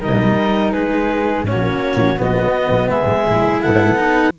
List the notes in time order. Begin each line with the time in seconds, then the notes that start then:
0.00 G3 D#4 A#4 D#5
0.71 G#3 G#4 B4
1.45 A#3 C#4 F#4 C#5
2.17 B3 D#5
2.89 G#3 G#4 E5
3.27 E4
3.61 B3 A4 F#5
3.95 D#4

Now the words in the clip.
den tiden och, och, och, och, den